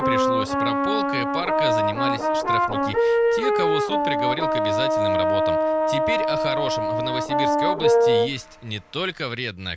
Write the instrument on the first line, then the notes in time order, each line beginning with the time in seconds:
trombone
0.00 C4
0.47 C#4
1.47 D#4
1.95 C#4
2.20 D#4
2.45 F4
2.72 C#4
2.93 A#4
3.41 G#4
3.89 D4
4.39 D#4
7.28 D4
7.80 A#3